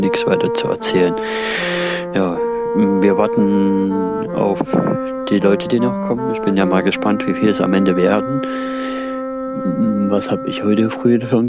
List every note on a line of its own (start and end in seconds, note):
0.00 0.77 A#3
0.78 1.55 A3
1.56 2.33 F3
2.34 3.87 A#3
3.87 4.25 A3
4.25 4.64 F3
4.64 5.38 C4
5.38 5.76 F3
5.76 6.15 G3
6.15 6.53 A3
6.55 6.92 F3
6.92 11.34 C4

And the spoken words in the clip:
nichts weiter zu erzählen. Ja, wir warten auf die Leute, die noch kommen. Ich bin ja mal gespannt, wie viel es am Ende werden. Was habe ich heute früh schon